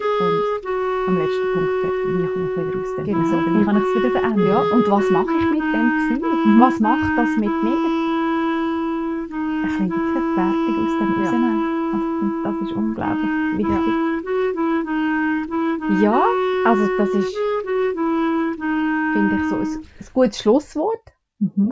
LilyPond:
\new Staff \with { instrumentName = "clarinet" } { \time 4/4 \tempo 4 = 97 gis'4 fis'2.~ | fis'4 e'4 fis'4 gis'4 | fis'8 e'8 dis'4 e'4 dis'4 | e'2. dis'4 |
e'1~ | e'4 dis'4 e'4 fis'8 e'8 | dis'4 e'8 dis'8 fis'2 | gis'8 fis'8 e'4 dis'2 | }